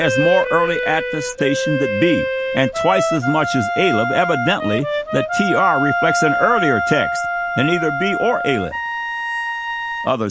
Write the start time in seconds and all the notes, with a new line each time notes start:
0.00 C5
0.44 B4
1.38 C5
2.73 E5
3.21 F5
4.57 D#5
4.81 D5
5.05 D#5
5.28 F5
8.70 A#5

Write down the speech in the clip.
has more early attestation than B, and twice as much as Aleph. Evidently, the TR reflects an earlier text than either B or Aleph. Other